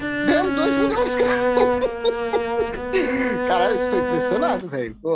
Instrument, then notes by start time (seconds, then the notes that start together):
cello
0.00 D4
0.44 C#4
0.94 B3
1.81 A#3
2.75 B3